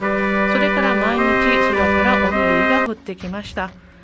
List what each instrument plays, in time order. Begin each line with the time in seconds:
0.00 bassoon G3, viola G4, trumpet B4 D5
1.16 bassoon C4, trumpet C5 D#5
1.72 bassoon G3, trumpet B4 D5
2.30 bassoon C4, trumpet C5 D#5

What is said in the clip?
それから毎日空からおにぎりが降ってきました。